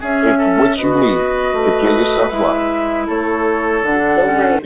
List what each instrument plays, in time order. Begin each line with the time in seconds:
0.00 bassoon C#4, clarinet C#4, oboe G#4, flute E5
0.38 oboe A4
0.76 bassoon B3, clarinet F#4, oboe B4, flute D#5
1.53 bassoon A3
2.29 bassoon G#3, clarinet E4, flute E5
3.06 bassoon A3, oboe A4, flute C#5
3.83 bassoon D3, clarinet D4, flute F#5
4.23 clarinet C#4